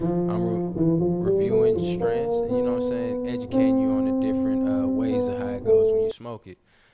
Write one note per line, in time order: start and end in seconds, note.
0.00 0.73 F3
0.75 0.99 E3
0.99 1.24 F3
1.24 1.49 G3
1.49 1.74 A3
1.74 1.99 F3
2.00 2.48 A#3
2.48 3.48 B3
3.52 5.10 C4
5.10 5.60 B3
5.65 6.11 A3